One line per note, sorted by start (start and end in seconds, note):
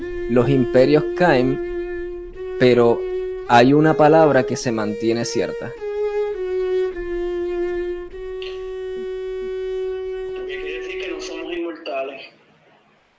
0.00 2.31 F4
2.35 3.46 F#4
3.46 4.61 G#4
4.64 5.77 A#4
5.77 6.34 G#4
6.34 6.92 F#4
6.93 8.08 F4
8.12 11.57 F#4